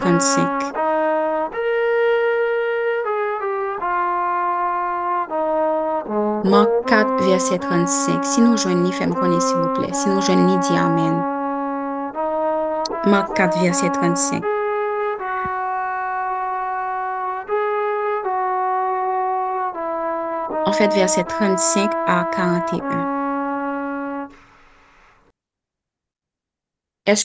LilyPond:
\new Staff \with { instrumentName = "trombone" } { \time 4/4 \tempo 4 = 79 cis'4 dis'4 ais'2 | gis'8 g'8 f'2 dis'4 | gis8 ais8 c'4 cis'2 | c'4 cis'2. |
dis'4 e'8 dis'8 cis'4 gis'4 | fis'2. gis'4 | fis'2 e'4 dis'4 | e'2 cis'2 | }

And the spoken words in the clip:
35. Mark 4, verset 35. Si nou jwen li, fem konen s'il vous plè. Si nou jwen li, di amen. Mark 4, verset 35. En fait, verset 35 à 41. Est-ce